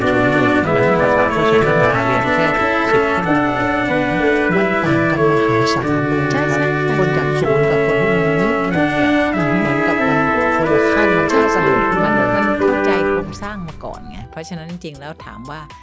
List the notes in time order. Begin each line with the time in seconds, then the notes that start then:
0.00 B3 D4 F#4 D5
0.64 G#3 B3 E4 E5
0.99 D5
1.28 A3 C#5
1.62 B3 D5
1.90 C#4 A4 E5
2.23 B3 D4
2.57 C#4 E4
2.88 A3 C#4
3.24 D4 F#5
3.56 C#4
3.87 B3 B4
4.19 A3
4.51 G3 E4 E5
4.84 E3 D5
5.16 A3 A4 C#5
5.81 D3 F#4 D5
7.43 A3 C#4 E5
8.71 D4 F#5
9.33 E4 G#4 E5
9.98 C4 A4
10.34 B3
10.63 A3 B4 D5
10.96 G#3
11.28 A3 A4 C5
11.61 G3
11.93 F#3 D4 D5
12.58 G3 G4 B4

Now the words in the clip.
101 แบบภาษาเพื่อสนทนาเรียนแค่ 10 ชั่วโมงอะไรอย่างนี้ยอือฮึ มันต่างกันมหาศาลเลยนะครับใช่ใช่ค่ะคนใช่จากศูนย์กับคนที่มีนิดนึงเนี่ยอ่าฮะเหมือนกับมันคนละขั้นมันก้าวกระโดดขึ้นมาเลย มันเข้าใจโครงสร้างมาก่อนไง เพราะฉะนั้นจริงๆแล้วถามว่า